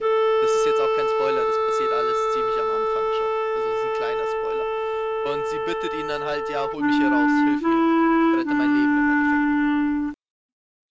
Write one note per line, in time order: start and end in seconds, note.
0.00 6.76 A4
6.78 7.61 D4
7.61 8.44 E4
8.44 10.13 D4